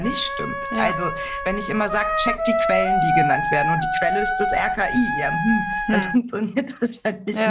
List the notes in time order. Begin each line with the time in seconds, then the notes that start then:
0.02 C#5
1.88 D#5
2.37 E5
2.84 F#5
3.32 G#5
3.79 F#5
4.79 G#5